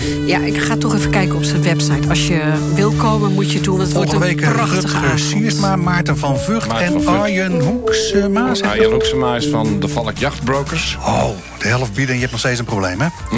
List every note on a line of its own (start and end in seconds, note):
0.00 6.25 D3
6.26 6.86 C#4
6.86 7.16 D4
7.16 7.47 C#4
7.50 7.82 B3
7.82 8.09 A3
8.09 8.71 G3
8.74 9.36 A3
9.38 10.01 D3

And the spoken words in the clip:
Ja, ik ga toch even kijken op zijn website. Als je wil komen, moet je doen. want Het volgende wordt week een eh, prachtige Rutger avond. Siersma, Maarten van Vught Maarten en van Vught. Arjen Hoeksma. zeg Arjen? Hoeksema is van de Valk Jachtbrokers. Oh, de helft bieden en je hebt nog steeds een probleem, hè?